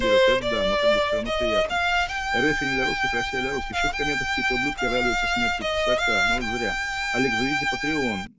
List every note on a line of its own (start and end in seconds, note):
0.00 0.41 C5
0.41 1.24 D5
1.25 1.67 D#5
1.69 2.08 F5
2.08 3.72 G5
3.72 3.92 F5
3.92 4.75 G5
4.77 5.60 F5
5.61 5.98 D#5
5.98 6.39 F5
6.40 8.26 G5